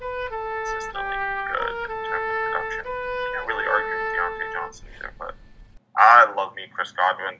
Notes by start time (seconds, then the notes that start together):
0.00 B4
0.30 A4
0.93 G4
1.57 A#4
1.87 A4
2.84 B4
3.47 A4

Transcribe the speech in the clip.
consistently good in terms of production. Can't really argue with Diontae Johnson either, but I love me Chris Godwin.